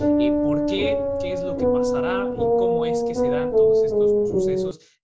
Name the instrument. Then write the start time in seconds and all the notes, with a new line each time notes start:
tuba
0.00 D4
0.80 C#4
1.59 B3
2.37 A#3
3.15 B3
3.52 A3
3.90 G#3
4.32 F#3